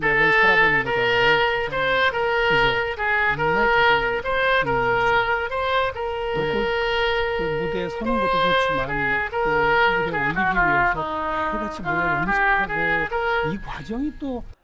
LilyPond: \new Staff \with { instrumentName = "oboe" } { \time 4/4 \tempo 4 = 142 a'2 ais'2 | c''4 ais'2 gis'4 | ais'2 c''4 ais'4~ | ais'4 c''4 ais'2~ |
ais'2. c''4~ | c''4 gis'4 ais'2 | gis'8 fis'8 f'4 dis'2 | f'4 g'4 gis'4 ais'4 | }